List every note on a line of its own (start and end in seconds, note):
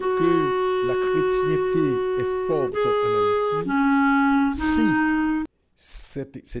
0.00 2.72 F#4
2.72 3.63 G#4
3.64 4.55 C#4
4.56 5.45 D#4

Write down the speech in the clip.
que la chrétienté est forte en Haïti, si ces